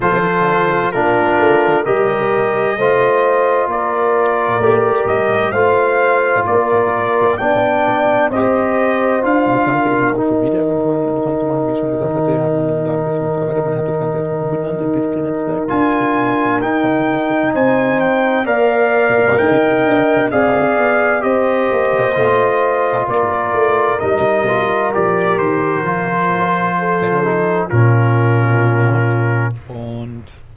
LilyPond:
<<
  \new Staff \with { instrumentName = "trumpet" } { \time 4/4 \tempo 4 = 65 c''4 ais'4 dis''2 | d''4. dis''8 f''4 d''4 | g''4 dis''4 f''4 g''4~ | g''1~ |
g''4 gis''4 g''4 gis''8 g''8 | f''4 g''4 f''4 dis''4~ | dis''4 d''4 dis''4 d''8 c''8~ | c''2 ais'2 | }
  \new Staff \with { instrumentName = "horn" } { \time 4/4 a'4 f'4 ais'4 c''4 | ais'2 c''4 ais'4 | d''4 c''4. ais'4.~ | ais'1~ |
ais'2. c''4 | d''4 dis''4 d''4 c''4~ | c''4 ais'2.~ | ais'4 a'4 f'2 | }
  \new Staff \with { instrumentName = "trombone" } { \time 4/4 f'4 d'4 g'4 f'4~ | f'4 g'4 f'2 | d'4 g'4 f'4 dis'4~ | dis'1~ |
dis'4 f'4 dis'2 | ais'2 gis'4 g'4 | f'2 dis'8 f'8 g'4 | f'4. dis'8 cis'2 | }
  \new Staff \with { instrumentName = "tuba" } { \time 4/4 f4 ais8 a8 g4 a4 | ais4 a8 g8 a4 ais4 | b4 c'4 d'4 dis'4~ | dis'4 dis2. |
dis'4 d'4 dis'4 c'4 | ais4 dis'8 d'8 c'8 b8 c'8 ais8 | a4 ais8 a8 g4 f8 dis8 | f2 ais,2 | }
>>